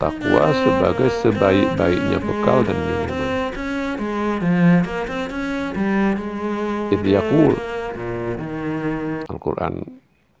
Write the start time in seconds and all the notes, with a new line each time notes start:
0.02 D#4
0.21 D4
0.42 C4
0.86 A#3
1.35 C4
1.78 C#4
2.21 G#3
2.65 A#3
3.08 C4
3.55 C#4
3.98 G#3
4.41 F3
4.84 A#3
5.07 C4
5.30 C#4
5.75 G3
6.16 G#3
7.06 A3
7.51 A#3
7.95 A#2
8.38 D#3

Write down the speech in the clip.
takwa sebagai sebaik-baiknya bekal dan minuman. Itu yaqul Al-Quran